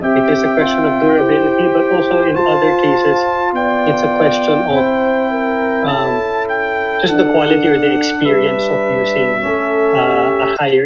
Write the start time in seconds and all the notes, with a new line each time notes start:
0.00 C4 G4 E5 G5
0.58 F4
1.17 E4 G4 C5
2.33 F4 A5
3.52 B3 D5 G5
4.70 C4 E4 C5
5.31 A#4
5.87 C#4 A4 A5
6.48 G5
7.05 D4 F#5
8.22 G3 B4 E5
9.40 A3 C#4 A4
10.01 G4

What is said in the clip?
it is a question of durability but also in other cases it's a question of um, just the quality or the experience of using uh, a higher